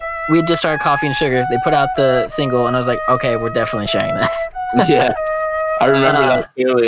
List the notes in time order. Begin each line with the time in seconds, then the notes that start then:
0.00 E5
0.64 G#5
1.31 F#5
1.94 E5
2.29 D#5
3.84 E5
4.52 F#5
5.15 D#5
5.78 E5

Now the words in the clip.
we had just started Coffee and Sugar. They put out the single, and I was like, okay, we're definitely sharing this. yeah. I remember Uh, that clearly.